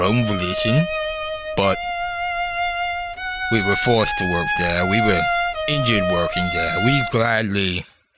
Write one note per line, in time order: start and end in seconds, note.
0.00 1.58 D#5
1.61 3.15 F5
3.15 3.94 F#5
3.98 4.75 G#5
4.75 5.54 F5
5.54 6.31 D#5
6.31 7.10 F5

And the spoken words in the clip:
own volition, but we were forced to work there. We were injured working there. We gladly